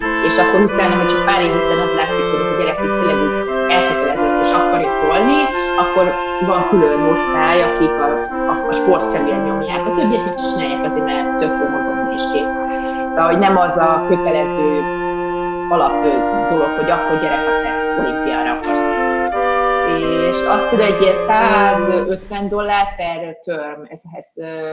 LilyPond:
<<
  \new Staff \with { instrumentName = "flute" } { \time 4/4 \tempo 4 = 87 c''4 d''4 e''4 d''4~ | d''4 e''4 f''4 g''4 | a''2. g''4~ | g''2 a''4 g''4~ |
g''1 | a''2. f''4 | g''2. f''4~ | f''4 dis''8 d''2~ d''8 | }
  \new Staff \with { instrumentName = "oboe" } { \time 4/4 a'4 b'4 c''2 | b'4 c''4 b'4 c''4~ | c''2 d''2 | c''1~ |
c''1~ | c''2. ais'4~ | ais'2. a'4 | d''4 c''2 b'4 | }
  \new Staff \with { instrumentName = "clarinet" } { \time 4/4 e'4 f'4 g'4 a'4 | g'2 f'4 g'4 | f'1 | e'8 d'8 e'4 f'4 e'4~ |
e'1 | f'1 | dis'2. f'4 | g'2 gis'4 g'8 f'8 | }
  \new Staff \with { instrumentName = "bassoon" } { \time 4/4 a4 g8 f8 e4 f4 | g4 c'4 d'4 e'4 | f'4. e'8 d'8 c'8 ais4 | c'8 ais8 a8 g8 f4 c'4~ |
c'1 | f2. d'4 | dis'4 dis4 dis'4 d'8 c'8 | b4 c'4 f4 g4 | }
>>